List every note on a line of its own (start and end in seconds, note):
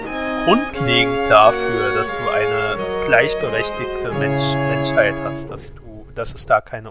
0.00 0.68 D#4
0.00 0.72 D#5
0.00 0.74 G#5
0.06 0.72 C4
0.70 1.40 C#4
0.70 1.39 G#4
0.70 3.44 C#5
0.70 1.39 F5
1.39 2.07 A#3
1.39 2.07 F#4
1.39 2.07 F#5
2.07 2.75 G#3
2.07 2.75 G#4
2.07 2.76 F5
2.75 3.43 F#3
2.75 3.43 A#4
2.75 4.12 D#5
3.43 4.12 G#3
3.43 3.77 G#4
3.43 4.08 C5
3.79 4.13 F#4
4.08 5.49 C#3
4.08 5.44 G#4
4.08 5.49 C#5
4.14 5.51 E4